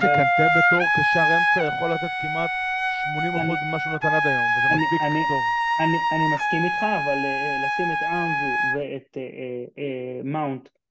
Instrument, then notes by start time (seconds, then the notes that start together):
trumpet
0.00 F5
0.80 G#5
1.59 F#5
4.00 G#5
4.78 A#5
6.38 G#5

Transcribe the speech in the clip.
שקנטה בתור קשר אמצע יכול לתת כמעט 80% אני, ממה שהוא נתן עד היום, וזה אני, מספיק אני, טוב. אני, אני מסכים איתך, אבל uh, לשים את אנזו ואת uh, uh, uh, מאונט